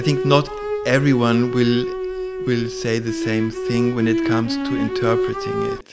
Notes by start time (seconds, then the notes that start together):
0.00 F#4
0.46 G#4
0.92 F#4
3.06 E4
3.52 F#4
3.99 E4
4.44 C#4
4.87 F#4
5.32 G4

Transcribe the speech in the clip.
think not everyone will will say the same thing when it comes to interpreting it.